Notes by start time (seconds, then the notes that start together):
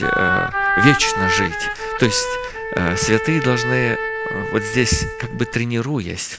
0.00 F#4
0.51 G4
1.00 A4
1.49 G#4
1.78 A4
2.00 B4
2.53 A4